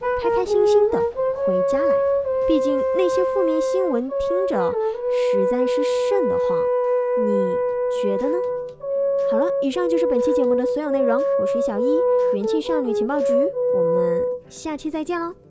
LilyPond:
\new Staff \with { instrumentName = "horn" } { \time 4/4 \tempo 4 = 133 b'8 ais'8 gis'4 ais'8 c''8 cis''4~ | cis''4 c''2.~ | c''4 cis''4 b'8 a'8 b'4~ | b'1~ |
b'2.~ b'8 cis''8~ | cis''4. b'2~ b'8 | cis''2 b'4. a'8 | b'8 gis'8 cis''4 b'2 | }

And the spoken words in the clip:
开开心心的回家来。毕竟那些负面新闻听着实在是瘆得慌，你觉得呢？好了，以上就是本期节目的所有内容。我是小一，元气少女情报局，我们下期再见喽，